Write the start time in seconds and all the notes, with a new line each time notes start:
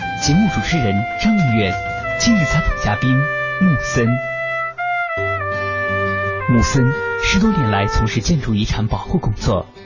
0.00 G5
0.70 F5
2.02 E5
2.69 D5
4.05 E5
4.77 F5
5.08 E5
5.39 D5
6.40 C5
6.74 A#4
7.43 A4